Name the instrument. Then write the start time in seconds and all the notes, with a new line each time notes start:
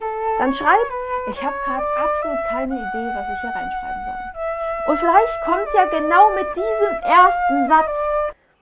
flute
0.01 A4
0.45 C#5
0.89 B4
1.35 C#5
1.77 D5
2.22 E5
2.69 F#5
4.34 E5
5.65 D5
6.56 E5
7.01 F5
7.68 D#5
7.86 D5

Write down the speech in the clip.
Dann schreib, ich habe gerade absolut keine Idee, was ich hier reinschreiben soll. Und vielleicht kommt ja genau mit diesem ersten Satz